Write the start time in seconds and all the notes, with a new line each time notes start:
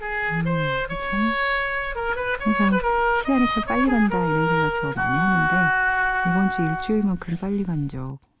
0.00 G#4
0.45 C5
0.88 C#5
1.95 A#4
2.15 B4
2.39 C#5
2.71 B4
2.82 A#4
3.24 D#5
3.66 C#5
3.87 G#4
4.10 A#4
4.95 F#4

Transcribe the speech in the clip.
음, 참 항상 시간이 참 빨리 간다 이런 생각 저 많이 하는데 이번 주 일주일만큼 빨리 간 적